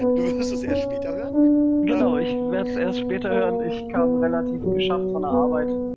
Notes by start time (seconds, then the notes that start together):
0.00 B3
0.67 C#4
1.33 D4
1.98 B3
3.29 A#3
3.94 B3
4.64 F#3
5.30 B3